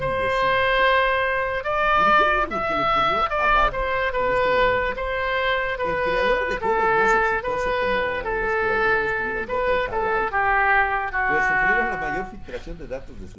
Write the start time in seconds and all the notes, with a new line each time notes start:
0.00 C5
1.64 D5
2.50 E5
3.30 D5
3.72 C5
4.12 B4
4.96 C5
5.78 B4
6.61 A4
7.42 B4
8.23 A4
9.47 B4
9.91 A4
10.31 G4
11.11 F#4